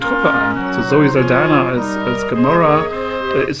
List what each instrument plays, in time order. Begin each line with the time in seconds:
0.00 bassoon A#3, clarinet C#4, oboe F4, flute A#4
0.31 bassoon G#3
0.54 bassoon F#3, oboe F#4
0.87 clarinet D#4, flute C5
1.14 bassoon F3, clarinet F4, oboe G#4, flute C#5
1.74 bassoon G3, clarinet D#4, oboe A#4, flute D#5
2.04 clarinet A#4
2.32 bassoon G#3, clarinet G#4, oboe C5
2.59 bassoon A#3, oboe C#5
2.90 bassoon C4, oboe C5
3.19 clarinet G4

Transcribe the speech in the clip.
Truppe an. Also Zoe Saldana als, als Gamora äh, ist